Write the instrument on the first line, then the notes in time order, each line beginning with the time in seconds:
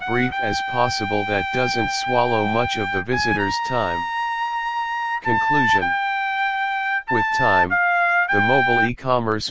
trumpet
0.00 F#5
0.31 G5
3.11 G#5
3.38 A#5
5.23 A5
5.81 G5
7.07 A5
7.69 F5
8.27 G5